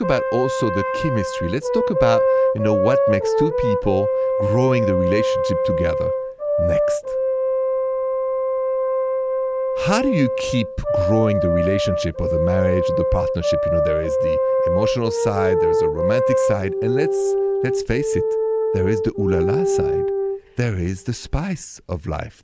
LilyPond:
\new Staff \with { instrumentName = "horn" } { \time 4/4 \tempo 4 = 94 c''2~ c''8 b'8 c''4 | cis''4 a'8 b'8 c''2~ | c''2 d''4 c''4~ | c''1~ |
c''4 d''2 c''4~ | c''4 d''4 c''4. ais'8 | a'4 c''4 g'2 | a'2 g'2 | }